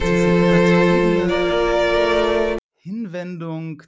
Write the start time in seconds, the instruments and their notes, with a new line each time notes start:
0.00 cello F3, viola F4, violin A4 C5
1.28 cello A#3, violin A#4 D5
1.94 cello A3